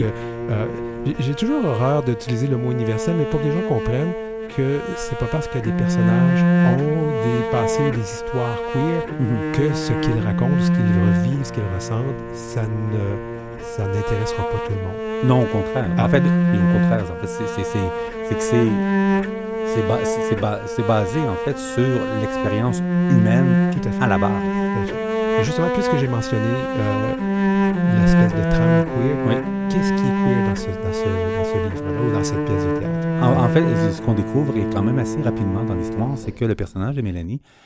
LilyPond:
\new Staff \with { instrumentName = "cello" } { \time 4/4 \tempo 4 = 53 ais,4 ais4 a2 | ais4 f4 a4 ais4 | dis4 f4 ais,2 | ais4 a4 f4 ais4 |
a8 g8 a4 ais4 c'4 | f4 g4 a8 b8 c'4 | g8 f8 e8 c8 g4 a4 | d4 e4 a,2 | }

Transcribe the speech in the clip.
que euh, j'ai- toujours horreur d'utiliser le mot universel, mais pour que les gens comprennent que c'est pas parce que des personnages ont des passés ou des histoires queer Mhm. que ce qu'ils racontent, ce qu'ils revivent, ce qu'ils ressentent, ça ne ça n'intéressera pas tout le monde. Non, au contraire. Ah, en fait, puis au contraire, en fait, c'est, que c'est, c'est, ba- ba- c'est basé, en fait, sur l'expérience humaine Tout à fait. à la base. Tout à fait. Et justement, puisque j'ai mentionné euh, l'espèce de trame queer, Oui. qu'est-ce qui est queer dans ce, dans ce, dans ce livre-là ou dans cette pièce de théâtre? En, en fait, ce qu'on découvre, et quand même assez rapidement dans l'histoire, c'est que le personnage de Mélanie,